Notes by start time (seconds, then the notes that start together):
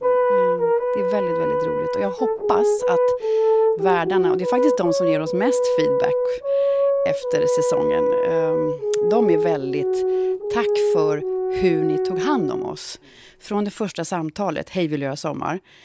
0.01 B4
0.59 A#4
0.79 B4
2.18 A4
2.40 G#4
2.79 B4
3.20 A4
3.78 G4
4.02 F#4
4.40 B4
4.82 C#5
5.23 B4
6.41 C#5
7.20 B4
8.78 G#4
9.59 F#4
10.40 G#4
11.18 F#4